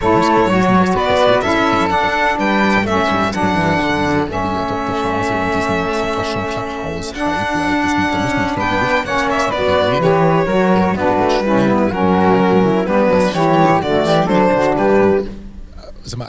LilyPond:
<<
  \new Staff \with { instrumentName = "violin" } { \time 4/4 \tempo 4 = 126 cis''2 d''4 e''4 | fis''4 g''4 e''4 fis''4~ | fis''4 e''2.~ | e''2. fis''4~ |
fis''2 g''4 fis''8 e''8 | d''4 cis''2 b'4~ | b'4 ais'2 b'4 | cis''4 d''4 c''4 b'4 | }
  \new Staff \with { instrumentName = "flute" } { \time 4/4 a'4 cis''4 b'4 a'4~ | a'4 b'4 a'2~ | a'1~ | a'1~ |
a'2 b'4 cis''4 | b'2 ais'4 fis'4 | e'4 fis'4. e'8 d'4 | g'4 fis'8 g'8 a'8 fis'8 g'4 | }
  \new Staff \with { instrumentName = "saxophone" } { \time 4/4 e'4 fis'2 e'4 | d'2 cis'4 d'4~ | d'4 cis'2.~ | cis'2. d'4~ |
d'2. cis'4 | fis'4 g'4 fis'4 d'4 | cis'8 b8 cis'2 b4 | e'4 a4 d'2 | }
  \new Staff \with { instrumentName = "cello" } { \time 4/4 a4 fis4 b4 cis'4 | d'4 g4 a8 g8 fis8 e8 | d4 a2.~ | a2. d'4~ |
d'4 cis'4 b4 ais4 | b4 e4 fis4 b8 a8 | g4 fis2 g8 fis8 | e4 d8 e8 fis8 d8 g4 | }
>>